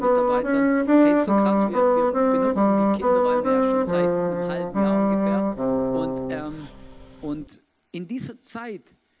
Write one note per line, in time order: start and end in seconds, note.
0.00 0.42 B3
0.42 0.85 C#4
0.86 1.27 D4
1.27 1.70 G3
1.72 2.12 B3
2.12 2.54 C4
2.54 2.98 G3
3.00 3.43 B3
3.43 3.86 C4
3.86 4.72 F3
4.73 5.55 G3
5.55 6.41 C3